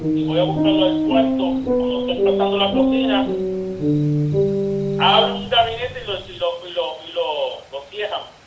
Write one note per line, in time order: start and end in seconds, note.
0.00 0.54 D#3
0.56 1.09 D#4
1.09 1.63 C4
1.66 2.17 B3
2.17 2.71 G3
2.72 3.25 C4
3.25 3.79 F#3
3.79 4.32 D3
4.32 5.40 G3